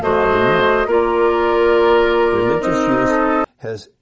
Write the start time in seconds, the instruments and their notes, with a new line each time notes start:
0.00 bassoon A3, clarinet F#4, oboe C5, flute D#5
0.86 bassoon A#3, clarinet F4, oboe A#4, flute D5
2.59 bassoon C4, clarinet D#4, flute D#5
3.08 oboe A4